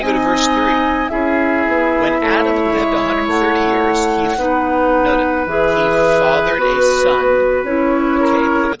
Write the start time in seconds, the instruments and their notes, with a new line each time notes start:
0.00 bassoon C4, clarinet D#4, oboe D#5, flute G#5
1.08 bassoon C#4, clarinet E4, oboe G#4, flute E5
1.67 bassoon B3
2.20 bassoon A3, oboe C#5
2.74 bassoon G#3
3.27 bassoon A3, flute F#5
4.37 bassoon B3, clarinet D#4, oboe B4
5.46 bassoon E3, clarinet G#4, flute E5
6.55 bassoon B3, clarinet F#4, flute B4
7.63 bassoon C#4, clarinet E4, flute C#5
8.20 oboe A#4